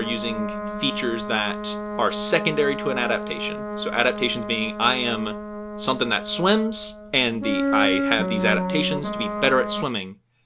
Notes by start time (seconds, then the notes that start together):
0.00 G#3
7.39 C#4
8.18 F#3
9.02 G#3